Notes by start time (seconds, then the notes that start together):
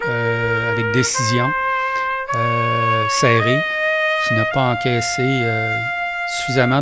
0.00 A#4
1.13 C5
2.27 C#5
3.38 D#5
4.51 F5